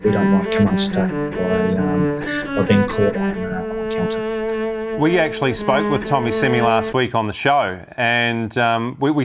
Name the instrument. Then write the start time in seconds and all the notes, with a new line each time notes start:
cello
0.04 G3
0.44 A3
0.68 G3
0.91 F#3
1.09 D3
1.35 A3
1.76 D3
2.25 D4
2.46 C#4
2.67 B3
2.91 A3
3.14 G3
3.34 A3
5.57 G#3
6.03 A3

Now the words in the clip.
We don't want to come unstuck by um, by being caught on uh, on counter. We actually spoke with Tommy Semmy last week on the show, and um, we, we,